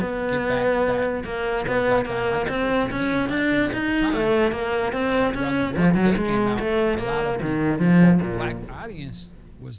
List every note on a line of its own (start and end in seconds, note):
0.00 1.23 B3
1.24 1.65 A#3
1.66 2.05 B3
2.05 2.46 A#3
2.49 2.90 C4
2.90 3.29 C#4
3.29 3.70 D4
3.72 4.12 D#4
4.12 4.51 A3
4.51 4.92 A#3
4.92 5.33 C4
5.33 5.75 C#4
5.76 5.94 F3
5.94 6.14 F#3
6.17 6.58 G#3
6.59 6.98 A3
6.98 7.39 A#3
7.41 7.79 D#3
7.79 8.20 F3
8.21 8.62 A#2